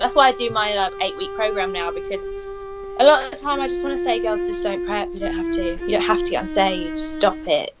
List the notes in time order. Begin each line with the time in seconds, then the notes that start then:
0.00 G4
3.50 F4
5.19 E4
5.79 F4
6.35 D#4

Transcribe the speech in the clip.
That's why I do my like, eight week program now because. A lot of the time, I just want to say, girls, just don't prep. You don't have to. You don't have to get on stage. Stop it.